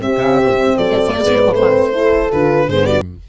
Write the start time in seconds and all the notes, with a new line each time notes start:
0.00 C4 G4 E5
0.76 F#3 A4 D5
1.15 G#3 B3 B4
1.53 A3 C4 C5
1.91 E4 A4
2.31 D3 F4 B4
2.68 B3 G#4 C5
2.86 F#4 D5